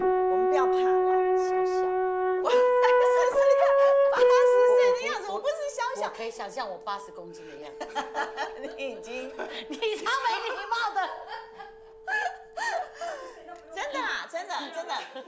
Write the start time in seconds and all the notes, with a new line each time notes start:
0.00 F#4
2.48 B4
3.32 C#5
4.17 B4
5.00 A4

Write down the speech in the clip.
我们不要怕老，小小。我来试试看八十岁的样子，我，不是小小。我可以想象我八十公斤的样子。你已经，你超没礼貌的。真的啊，真的真的。